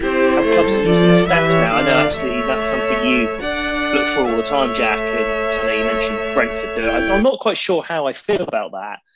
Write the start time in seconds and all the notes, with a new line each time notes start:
0.00 C4 E4 G4 C5
0.42 A3 A4
0.66 G3
0.84 F3 F4 D5
1.25 E3 G4 B4 E5
1.47 C#5
1.69 D3 A4 D5 F5
2.11 A3 E5
2.17 C#5
3.40 D4 D5 F#5
4.24 A3 C#5 E5
6.80 E4 G5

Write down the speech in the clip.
how clubs are using stats now. I know absolutely that's something you look for all the time, Jack. And I know you mentioned Brentford do it. I'm not quite sure how I feel about that.